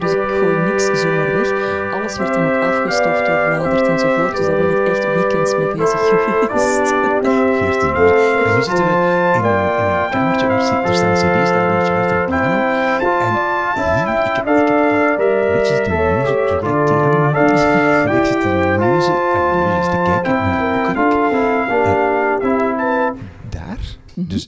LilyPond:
<<
  \new Staff \with { instrumentName = "trumpet" } { \time 4/4 \tempo 4 = 83 d''2. e''4 | f''4 e''4 d''2 | c''4 d''4 e''4 f''4 | a''4 g''4. f''4.~ |
f''4 g''4 a''4. g''8 | f''4 e''2 d''4 | f''4 g''4 a''2 | g''4 f''2 e''8 a''8 | }
  \new Staff \with { instrumentName = "horn" } { \time 4/4 b'2. c''4 | d''4 c''4 b'2 | a'4 g'2 a'8 ais'8 | c''4 d''4 c''2~ |
c''2~ c''8 d''8 e''4 | d''2 cis''4 a'4 | d''4. c''2~ c''8~ | c''8 ais'8 a'4 g'4. b'8 | }
  \new Staff \with { instrumentName = "trombone" } { \time 4/4 g'1~ | g'1 | e'4 d'4 c'2 | f'2 e'4 a'4~ |
a'4 e'4 f'4 e'4 | a'4 ais'4 a'8 g'8 f'4 | a'4 g'4 f'2 | e'4 f'8 e'8 d'4 e'4 | }
  \new Staff \with { instrumentName = "tuba" } { \time 4/4 g2. c'4 | b4 c'4 g2 | a4 b4 c'4 a4 | f4 ais4 c'4 f4~ |
f4 c'4 f'4 cis'4 | d'4 g4 a4 d4 | d'4 e'4 f'4 f4 | c'4 d'8 c'8 ais4 c'4 | }
>>